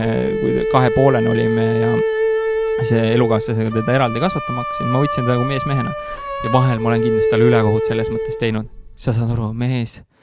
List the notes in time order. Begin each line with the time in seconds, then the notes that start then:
0.00 A4
3.70 D5
6.16 C#5
6.77 A4